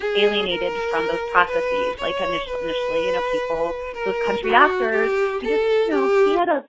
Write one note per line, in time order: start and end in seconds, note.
0.00 0.48 G#4
0.49 1.46 A#4
1.46 1.96 B4
1.97 2.46 C#5
2.46 3.93 B4
3.93 4.42 A#4
4.42 4.92 F#4
4.92 5.41 G4
5.43 5.91 A4
5.91 6.39 G4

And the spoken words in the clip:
alienated from those processes. Like initially, you know people those country doctors you just you know he had a